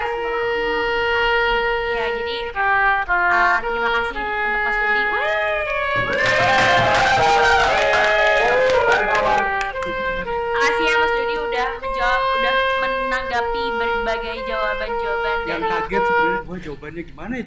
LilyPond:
\new Staff \with { instrumentName = "oboe" } { \time 4/4 \tempo 4 = 117 ais'1~ | ais'4 g'4 f'4 ais'4 | gis'2. cis''4 | c''2 ais'4 gis'4~ |
gis'4 ais'8 gis'8 g'4 c''4 | ais'2. c''4~ | c''2 ais'2 | c''4 ais'4. a'8 ais'4 | }